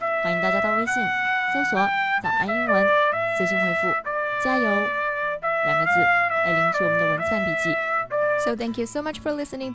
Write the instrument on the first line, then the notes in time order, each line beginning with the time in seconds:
trumpet
0.00 E5
0.85 F#5
1.75 G5
2.23 A5
2.47 E5
2.67 D5
3.12 E5
4.05 D5
5.42 E5
5.85 F5
6.30 E5
6.73 D5
7.18 E5
8.10 D5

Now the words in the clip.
欢迎大家到微信搜索“早安英文”，私信回复“加油”两个字来领取我们的文字版笔记。So thank you so much for listening.